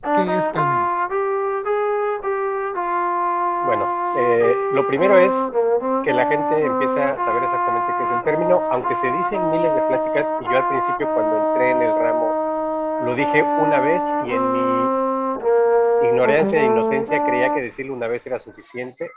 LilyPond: \new Staff \with { instrumentName = "trombone" } { \time 4/4 \tempo 4 = 109 d'8 dis'8 f'4 g'4 gis'4 | g'4 f'2. | g'4 c'4 ais8 c'8 d'4 | c'4 f'2 dis'4 |
f'4 dis'2 f'4 | dis'1 | d'2 c'2 | ais4. a16 g16 a4 d'4 | }